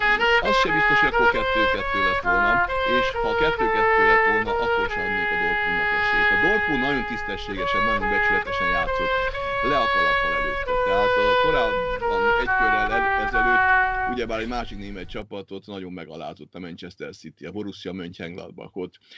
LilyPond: \new Staff \with { instrumentName = "oboe" } { \time 4/4 \tempo 4 = 135 gis'8 ais'8 c''8 gis'4 ais'8 c''4 | cis''4 f'4 c''4 ais'4 | a'2 ais'4 gis'4~ | gis'1~ |
gis'4 cis''4 gis'4 cis''4 | c''4 cis''2. | b'2. ais'4 | fis'4 g'4 fis'2 | }